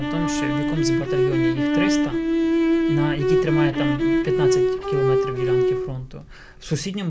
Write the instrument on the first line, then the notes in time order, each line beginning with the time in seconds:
viola
0.00 D4
0.76 E4
1.05 F#4
1.31 E4
1.55 D4
2.11 E4
3.18 F#4
3.46 E4
3.74 D4
3.99 E4
4.24 F#4
4.82 G4
5.35 F#4